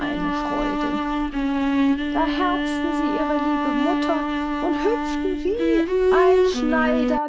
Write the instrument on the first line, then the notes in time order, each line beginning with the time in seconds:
viola
0.00 D4
1.33 C#4
1.97 D4
5.58 E4
5.87 F#4
6.53 B3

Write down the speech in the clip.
eine Freude. Da herzten sie ihre liebe Mutter und hüpften wie ein Schneider